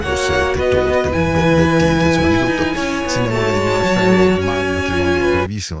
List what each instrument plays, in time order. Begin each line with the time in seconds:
0.00 cello A#3, viola F#4, violin C#5 F#5
0.55 cello B3, violin B4 D#5
1.10 cello E3, viola E4, violin G#5
2.22 cello E4
2.46 cello D#4
2.74 cello C#4, violin C#5
3.05 cello B3
3.29 cello A3, viola F#4, violin A5
3.53 cello G#3
3.83 cello F#3
4.37 cello C#4, violin G#5
4.91 viola F4
5.20 violin B4